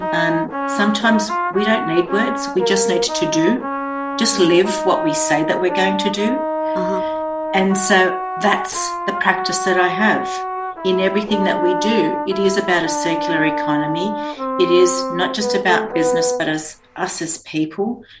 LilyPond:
\new Staff \with { instrumentName = "trombone" } { \time 4/4 \tempo 4 = 117 dis'4 cis'4 dis'8 f'8 fis'4 | cis'4 ais4 dis'4 cis'4~ | cis'4 dis'2 d'4 | dis'2. fis'4~ |
fis'4 f'4 fis'2~ | fis'4 e'4 d'2 | e'4 d'2. | c'2 b8 a8 b4 | }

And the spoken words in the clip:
Mm-hmm. Um, sometimes we don't need words, we just need to do, just live what we say that we're going to do. Uh-huh. And so that's the practice that I have in everything that we do. It is about a circular economy. It is not just about business, but as us as people